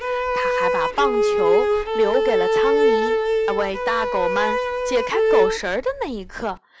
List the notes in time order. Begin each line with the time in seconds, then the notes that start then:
0.00 B4
0.96 G#4
1.85 A4
3.73 B4
5.10 A4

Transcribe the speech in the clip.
他还把棒球留给了苍尼。在为大狗们解开狗绳的那一刻，